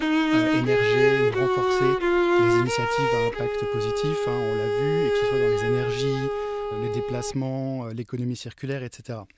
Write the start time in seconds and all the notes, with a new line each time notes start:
0.00 D#4
0.65 G#4
1.34 F#4
2.00 F4
2.65 A#4
3.34 G#4